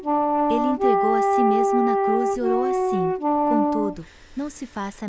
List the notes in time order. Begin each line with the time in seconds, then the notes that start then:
0.00 D4
0.77 G4
2.38 F#4
3.18 D4